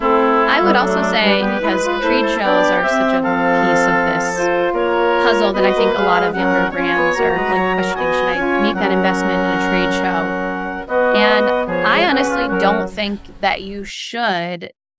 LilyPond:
<<
  \new Staff \with { instrumentName = "clarinet" } { \time 4/4 \tempo 4 = 149 a'2. b'4~ | b'4 c''4 d''4 e''4 | f''2~ f''8. c''4 cis''16~ | cis''4.~ cis''16 dis''4 f''4 fis''16~ |
fis''8. gis''4 ais''2 gis''16~ | gis''4.~ gis''16 fis''2~ fis''16~ | fis''2. dis''4~ | dis''4 cis''4 b'4 ais'4 | }
  \new Staff \with { instrumentName = "oboe" } { \time 4/4 e'2 d'4. g'8 | b'4. a'8 g'2 | a'2.~ a'8. ais'16~ | ais'4.~ ais'16 b'2 ais'16~ |
ais'8. cis''4. b'8 cis''8 ais'8 dis''16~ | dis''8. cis''4 ais'2~ ais'16~ | ais'2. fis'4~ | fis'4 gis'4 fis'8 f'8 fis'4 | }
  \new Staff \with { instrumentName = "saxophone" } { \time 4/4 c'4. b8 a4 g8 b8 | e'8 f'8 e'4 d'4 c'4~ | c'2~ c'8. f'4~ f'16~ | f'4.~ f'16 fis'4 gis'4 cis'16~ |
cis'8. f'4 fis'2~ fis'16~ | fis'8. f'4 cis'2~ cis'16~ | cis'2. b4~ | b4. gis8 cis'2 | }
  \new Staff \with { instrumentName = "bassoon" } { \time 4/4 a4. g8 fis4 g4 | gis4 a4 b4 c'4 | f2.~ f8. ais16~ | ais4.~ ais16 b8 ais8 gis4 fis16~ |
fis8. cis'8 b8 ais8 gis8 fis4 b16~ | b8. cis'4 fis2~ fis16~ | fis2. b4~ | b4 f4 cis4 fis4 | }
>>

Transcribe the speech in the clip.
I would also say because trade shows are such a piece of this puzzle that I think a lot of younger brands are like questioning should I make that investment in a trade show? And I honestly don't think that you should